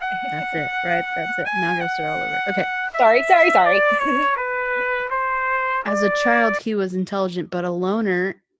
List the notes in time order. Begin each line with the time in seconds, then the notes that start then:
0.00 F#5
1.45 G#5
1.80 F#5
2.93 E5
3.65 D5
3.99 C#5
4.36 B4
5.10 C5
5.86 D5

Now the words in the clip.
confirmation. That's it, right? That's it. Now I gotta start all over. Okay. Sorry, sorry, sorry. As a child, he was intelligent but a loner.